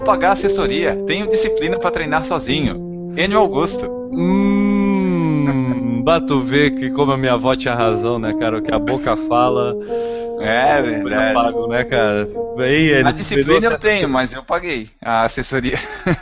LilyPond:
\new Staff \with { instrumentName = "tuba" } { \time 4/4 \tempo 4 = 146 c'4 g2 a4 | ais4 c'4 f2 | g4 b4 c'2~ | c'1~ |
c'2. f'4 | dis'4 d'4 dis'4 gis4 | ais2 dis'8 d'8 c'4 | ais4 gis4 ais4 dis4 | }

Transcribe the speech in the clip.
pagar assessoria, tenho disciplina para treinar sozinho. Enio Augusto. Hum, bato ver que como a minha avó tinha razão, né, cara? O que a boca fala. É, é verdade. Pago, né, cara? Aí, a disciplina eu tenho, mas eu paguei a assessoria.